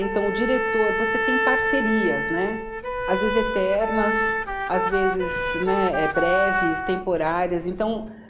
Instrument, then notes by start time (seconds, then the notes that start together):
oboe
0.00 A4
2.83 B4
3.79 A4
4.46 G4
4.72 A4
4.91 F#4
5.19 B4
5.65 A4
5.92 G4
6.13 F#4